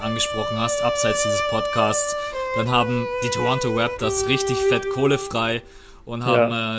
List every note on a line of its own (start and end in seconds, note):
0.00 2.32 D5
2.32 2.65 C5
2.65 3.98 B4
4.00 5.33 G4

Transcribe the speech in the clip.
angesprochen hast, abseits dieses Podcasts. Dann haben die Toronto Raptors richtig fett Kohle frei und haben ja.